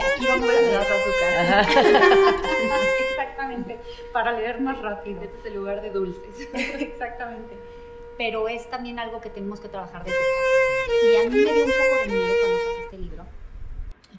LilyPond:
\new Staff \with { instrumentName = "violin" } { \time 4/4 \tempo 4 = 149 cis''8 c''8 ais'4 c''2 | ais'8 gis'8 g'4 c''2 | ais'1~ | ais'1~ |
ais'1~ | ais'1~ | ais'4 c''2 ais'4 | gis'8 ais'8 c''4 ais'2 | }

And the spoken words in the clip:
aquí vamos si a me das azúcar. Exactamente, para leer más rápido. Este es el lugar de dulces. Exactamente. Pero es también algo que tenemos que trabajar desde casa. Y a mí me dio un poco de miedo cuando saqué este libro y